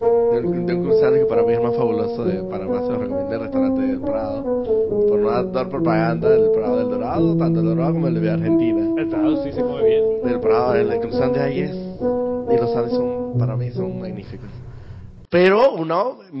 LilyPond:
\new Staff \with { instrumentName = "tuba" } { \time 4/4 \tempo 4 = 135 ais4 f4 a4 ais4~ | ais4 fis4 b4 cis'4 | c'4 cis'4 b8 a8 gis4 | fis4 e4 a4 b4 |
e2. e'4~ | e'8 dis'8 cis'8 b8 a4 b8 a8 | gis8 ais8 b4 fis4 b4 | ais4 b4 b,4 fis4 | }